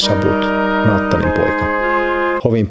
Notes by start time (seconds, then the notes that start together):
0.00 G3 D#4 A#4 D#5
1.21 G#3 G#4 C5
1.80 F4